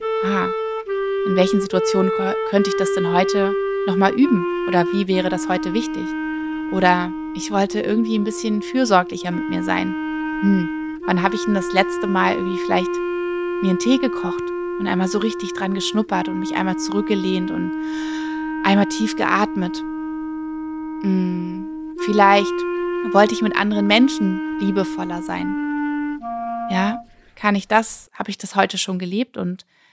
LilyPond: \new Staff \with { instrumentName = "clarinet" } { \time 4/4 \tempo 4 = 71 a'4 g'4 a'4 g'4~ | g'4 f'4 dis'2~ | dis'4 f'2 dis'4~ | dis'4 f'2.~ |
f'2. dis'4~ | dis'1~ | dis'2 f'2 | dis'2 d'4 ais4 | }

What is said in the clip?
Ah, in welchen Situationen könnte ich das denn heute nochmal üben? Oder wie wäre das heute wichtig? Oder ich wollte irgendwie ein bisschen fürsorglicher mit mir sein. Hm, wann habe ich denn das letzte Mal irgendwie vielleicht mir einen Tee gekocht und einmal so richtig dran geschnuppert und mich einmal zurückgelehnt und einmal tief geatmet. Hm, vielleicht wollte ich mit anderen Menschen liebevoller sein. Ja, kann ich das, habe ich das heute schon gelebt und